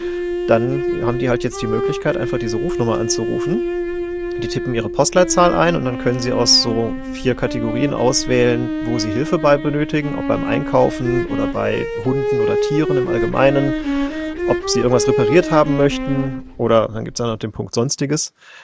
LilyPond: \new Staff \with { instrumentName = "viola" } { \time 4/4 \tempo 4 = 117 f'2. g'4 | f'1~ | f'2 e'4 c'4~ | c'2~ c'8 d'4 dis'8~ |
dis'2.~ dis'8 cis'8~ | cis'4 dis'8 f'8 cis'8 ais'4 gis'8~ | gis'4 fis'8 f'8 dis'4 cis'8 dis'8 | f'8 g'8 gis'4 dis'8 cis'8 c'4 | }